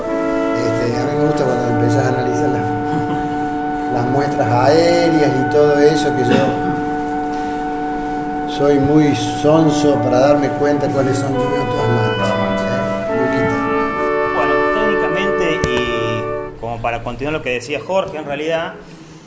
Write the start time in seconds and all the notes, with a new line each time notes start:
0.00 C#4 E4 A4 E5
0.88 D4 F#5
2.62 D3
9.57 D4
10.91 C#4
11.30 B3 B4
11.76 A3
12.16 G3 E5
13.06 A3 C#4 A4
13.49 D5
13.94 D3 F#4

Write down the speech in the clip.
este, a mí me gusta cuando empezás a analizar las, las muestras aéreas y todo eso, que yo soy muy sonso para darme cuenta cuáles son, yo veo todas manchas. ¿eh? Luquita. Bueno, técnicamente y como para continuar lo que decía Jorge, en realidad